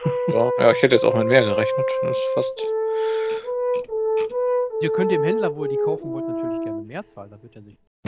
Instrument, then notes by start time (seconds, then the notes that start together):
horn
0.00 B4
0.89 C5
2.57 A4
3.43 B4
3.88 A4
4.30 B4
4.70 A4
5.56 G#4
6.01 E4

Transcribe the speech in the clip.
Ja, ja, ich hätte jetzt auch mit mehr gerechnet. Das ist fast. Ihr könnt dem Händler, wo ihr die kaufen wollt, natürlich gerne mehr zahlen. Da wird er sich.